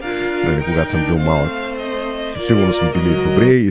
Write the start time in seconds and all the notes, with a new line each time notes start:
0.00 D4 F4 A#4 F5
0.59 D#4 G5
0.91 D4
1.16 A3 C4 C5 F5
1.78 D#5
2.35 A#3 F4 A#4 D5
2.92 F#3 F#4 D#5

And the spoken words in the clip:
нали, когато съм бил малък. Със сигурност сме били добре и